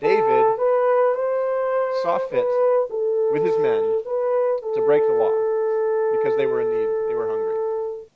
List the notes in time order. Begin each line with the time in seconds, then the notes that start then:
0.02 A4
0.58 B4
1.14 C5
2.31 B4
2.90 A4
4.05 B4
4.62 A4